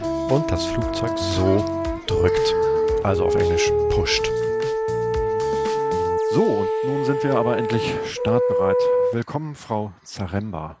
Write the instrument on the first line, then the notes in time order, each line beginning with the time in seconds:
horn
0.00 E4
2.07 A4
3.06 G#4
4.07 A4
8.15 B4